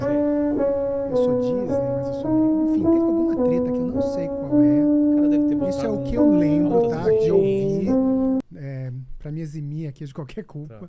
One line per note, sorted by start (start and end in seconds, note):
0.00 0.55 D4
0.57 1.11 C#4
1.11 1.67 B3
1.68 2.24 C#4
2.24 2.80 D#4
2.83 3.36 E4
3.36 3.93 B3
3.94 4.49 C#4
4.49 5.58 D4
5.58 6.15 C#4
6.16 6.70 D4
6.70 6.98 A#3
7.03 7.29 A3
7.29 7.85 G3
7.87 8.40 C4